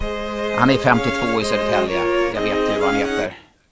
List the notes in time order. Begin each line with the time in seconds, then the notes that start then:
0.00 G#3 G#4 C5 D#5
0.91 C#4 C#5 F5
1.40 G#3 C5 D#5
1.64 F#4
1.87 A#3 F4 A#4 C#5
2.33 C4 D#4 G#4 D#5
2.78 C#4 F5
3.04 D#4 F#5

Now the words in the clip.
Han är 52 i Södertälje. Jag vet ju vad han heter.